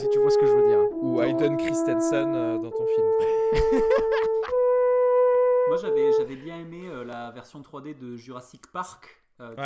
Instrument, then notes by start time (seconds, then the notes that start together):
horn
0.00 G#4
0.91 E4
2.71 A4
4.48 B4
5.83 A4